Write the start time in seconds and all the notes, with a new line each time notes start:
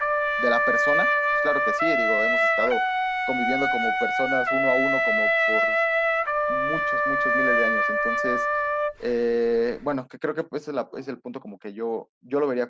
0.00 D5
1.79 E5
2.70 F#5
4.46 E5
6.26 D5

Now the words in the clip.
de la persona. Pues claro que sí, digo, hemos estado conviviendo como personas uno a uno como por muchos, muchos miles de años. Entonces, eh, bueno, que creo que ese es, el punto como que yo, yo lo vería